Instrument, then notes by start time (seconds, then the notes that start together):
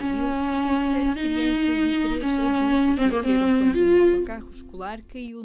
viola
0.00 C#4
1.15 D#4
2.22 C#4
2.97 C4
3.10 A#3
3.23 C4
3.74 F4